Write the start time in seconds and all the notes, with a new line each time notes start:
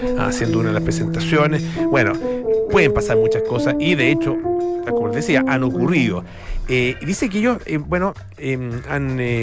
0.00 B3
0.42 E3
1.75 E4
2.21 B3
2.43 A3
2.67 G#3
3.10 A3
3.55 D4
3.99 E4
4.43 F4
4.87 A#3
5.31 C4
5.72 F3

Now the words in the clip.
ah, haciendo una de las presentaciones. Bueno, pueden pasar muchas cosas y de hecho, como les decía, han ocurrido. Eh, dice que ellos, eh, bueno, em, han